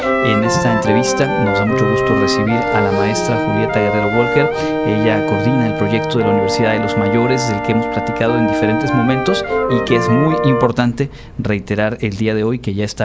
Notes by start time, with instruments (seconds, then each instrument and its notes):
0.00 tuba C4, trombone G4, horn C5, trumpet E5
0.42 tuba F3, trombone F4, trumpet A5
0.67 trombone E4
0.84 tuba G3, trombone D4, trumpet G5
1.06 trombone C4
1.25 trombone D4, horn B4
1.46 trumpet F5
1.66 tuba C3, trombone C4, horn G4, trumpet D#5
2.08 tuba C4
2.46 tuba A#3, trombone D4, horn A#4, trumpet F5
2.69 tuba G#3
2.90 tuba G3, trombone D#4, trumpet G5
3.11 tuba F3, horn G#4
3.30 tuba D#3, horn A#4
3.52 horn G4
3.68 tuba G#3, horn C5, trumpet F5
4.11 tuba A#3, trombone D4, horn A#4
4.51 trombone D#4, trumpet G5
4.58 tuba D#3
6.18 tuba A#3, trombone D4, trumpet F5
8.25 tuba D#4, trombone D#4, trumpet G5
8.83 tuba D4, trombone F4
9.06 tuba C4, trombone G4, horn D#5
9.25 tuba A#3, horn D5
9.43 tuba A3, trombone C4, horn C5, trumpet F5
9.67 tuba G3, horn A#4, trumpet D#5
9.87 tuba F3, trombone F4, horn A4, trumpet D5
10.08 trumpet D#5
10.29 tuba A#3, horn A#4, trumpet D5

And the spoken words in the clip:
En esta entrevista nos da mucho gusto recibir a la maestra Julieta Guerrero Walker. Ella coordina el proyecto de la Universidad de los Mayores del que hemos platicado en diferentes momentos y que es muy importante reiterar el día de hoy que ya está